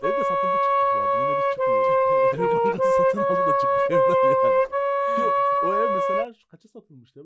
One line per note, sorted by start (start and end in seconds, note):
0.00 1.56 C#5
1.57 2.35 C5
2.36 2.74 A#4
2.77 3.13 C5
3.13 3.89 C#5
3.89 4.67 C5
4.70 6.25 C#5